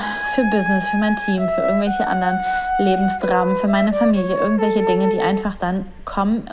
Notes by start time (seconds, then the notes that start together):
0.00 G#5
1.37 E5
1.84 F#5
3.21 B4
3.66 E5
3.90 D5
4.13 C#5
4.57 A4